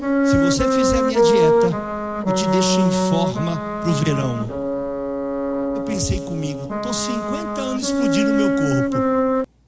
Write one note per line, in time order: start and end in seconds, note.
0.00 0.56 C#4
0.57 1.13 C4
1.14 1.69 A#3
1.71 2.24 G#3
2.24 3.33 F#3
3.33 4.44 G#3
4.47 6.69 C#3
6.69 7.80 G#3
7.80 8.90 C#4
8.90 9.44 C4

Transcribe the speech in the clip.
se você fizer a minha dieta, eu te deixo em forma para o verão. Eu pensei comigo, estou 50 anos explodindo o meu corpo.